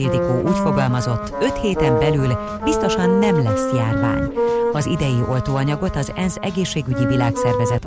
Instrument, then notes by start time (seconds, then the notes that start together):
bassoon
0.02 F3
0.43 G3
0.87 G#3
1.30 C#3
1.74 D#3
2.16 G#3
2.60 A3
3.00 A#3
3.44 C4
3.85 C#4
4.34 A#3
4.75 G#3
6.89 C#4
7.34 B3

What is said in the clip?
Ildikó úgy fogalmazott, 5 héten belül biztosan nem lesz járvány. Az idei oltóanyagot az ENSZ egészségügyi világszervezet